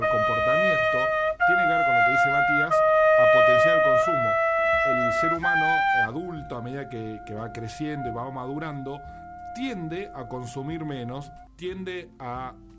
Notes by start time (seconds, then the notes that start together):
0.01 D#5
1.39 F5
2.70 D#5
4.03 E5
5.41 G5
6.09 F5